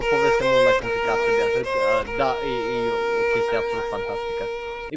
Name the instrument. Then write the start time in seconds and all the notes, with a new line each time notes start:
violin
0.01 A#4
0.40 C5
0.81 A#4
1.63 C5
2.06 A#4